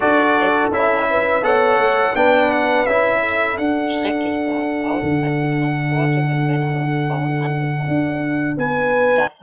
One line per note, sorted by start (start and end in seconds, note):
0.00 0.70 D4
0.00 0.71 F#4
0.00 1.07 A4
0.00 0.70 D5
0.70 1.42 C#4
0.70 1.42 E4
0.70 1.44 E5
1.10 1.44 B4
1.42 1.76 B3
1.42 2.13 A4
1.42 2.15 C#5
1.42 2.15 F#5
1.76 2.12 A3
2.15 2.86 B3
2.15 2.87 D4
2.15 3.20 B4
2.15 2.51 G5
2.51 2.85 F#5
2.85 3.57 C#4
2.85 3.58 E4
2.85 3.57 E5
3.20 8.56 A4
3.57 5.00 D4
3.57 9.27 D4
3.57 8.57 F#5
5.02 7.87 D3
7.87 8.57 D4
8.57 9.27 B3
8.57 9.27 B4
8.57 9.27 G#5